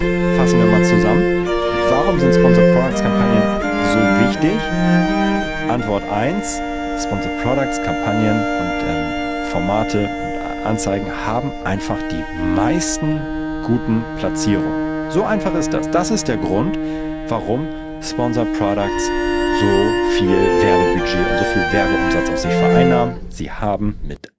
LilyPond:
<<
  \new Staff \with { instrumentName = "violin" } { \time 4/4 \tempo 4 = 83 c''2 d''4 c''4 | dis''4 f''4 g''2 | f''1~ | f''1~ |
f''16 g''2.~ g''8.~ | g''1~ | g''2 ais''2 | a''4 g''2 f''4 | }
  \new Staff \with { instrumentName = "violin" } { \time 4/4 a'2 ais'4 a'4 | ais'1~ | ais'1~ | ais'1~ |
ais'1~ | ais'1~ | ais'1 | a'4 d''4 c''2 | }
  \new Staff \with { instrumentName = "viola" } { \time 4/4 f'1 | ais4 d'4 dis'2 | d'1~ | d'1~ |
d'16 dis'2.~ dis'8.~ | dis'1~ | dis'2 f'2~ | f'2 e'4 a'4 | }
  \new Staff \with { instrumentName = "cello" } { \time 4/4 f2 ais4 f4 | g4 gis8 g8 dis8 f8 g8 dis8 | ais1~ | ais1~ |
ais16 dis'2 dis4.~ dis16~ | dis1~ | dis4 dis'4 d'2 | c'4 ais4 c'4 f4 | }
>>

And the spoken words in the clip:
fassen wir mal zusammen. Warum sind Sponsored Products Kampagnen so wichtig? Antwort eins: Sponsored Products Kampagnen und ähm, Formate und Anzeigen haben einfach die meisten guten Platzierungen. So einfach ist das. Das ist der Grund, warum Sponsored Products so viel Werbebudget und so viel Werbeumsatz auf sich vereinnahmen. Sie haben mit